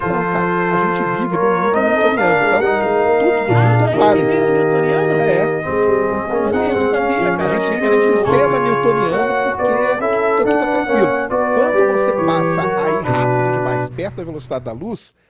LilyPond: <<
  \new Staff \with { instrumentName = "trumpet" } { \time 4/4 \tempo 4 = 138 c''2. cis''4 | dis''4 f''4 fis''8 f''4.~ | f''4 dis''2.~ | dis''2. fis''4 |
f''4 dis''2 cis''4~ | cis''4 fis''4 d''4 e''4 | fis''2 d''2 | cis''2 b'2 | }
  \new Staff \with { instrumentName = "horn" } { \time 4/4 a'2. ais'4~ | ais'8 a'8 ais'2.~ | ais'8 gis'8 g'2.~ | g'4 gis'2.~ |
gis'4 ais'4 gis'2~ | gis'4 cis''4 b'4 a'4~ | a'8 b'8 cis''4 b'2~ | b'4 ais'4 fis'2 | }
  \new Staff \with { instrumentName = "trombone" } { \time 4/4 f'1 | dis'4 d'4 dis'2 | d'4 ais2.~ | ais4 c'4. cis'8 dis'8 c'8 |
cis'2 c'4 f'4~ | f'4 fis'2 e'4 | d'4 cis'4 fis'4 g'4~ | g'4 fis'8 e'8 d'2 | }
  \new Staff \with { instrumentName = "tuba" } { \time 4/4 f2. ais4 | c'4 ais8 gis8 g8 gis8 ais4 | ais,4 dis2.~ | dis4 gis8 g8 gis8 ais8 c'8 gis8 |
cis'8 f8 fis4 gis4 cis4~ | cis4 ais4 b4 cis'4 | d'4 ais4 b4 g4 | e4 fis4 b,2 | }
>>